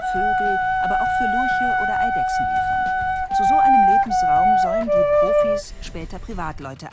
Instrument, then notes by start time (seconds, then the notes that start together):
flute
0.00 F#5
3.28 G5
4.08 F#5
4.65 E5
4.86 D5